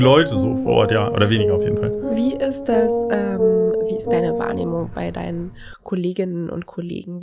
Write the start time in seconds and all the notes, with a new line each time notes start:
0.00 C#4
0.32 C4
0.65 A#3
1.36 G#3
2.02 C#4
2.70 A#3
3.36 A3
4.06 A#3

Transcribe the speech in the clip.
Leute so vor Ort, ja, oder weniger auf jeden Fall. Wie ist das, ähm, wie ist deine Wahrnehmung bei deinen Kolleginnen und Kollegen?